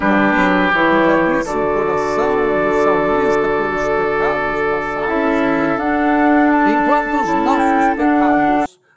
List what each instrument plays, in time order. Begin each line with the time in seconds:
0.00 bassoon G3, clarinet D4, oboe G4, flute B4
0.35 bassoon F#3
0.72 bassoon E3, clarinet E4, flute C#5
1.45 bassoon D3, clarinet F#4, oboe A4, flute D5
5.06 bassoon C#4, clarinet E4, flute E5
5.76 bassoon D4, clarinet D4, flute F#5
6.51 flute A5
7.24 bassoon C#4, clarinet E4
7.58 flute G5
7.95 bassoon D4, clarinet D4, flute F#5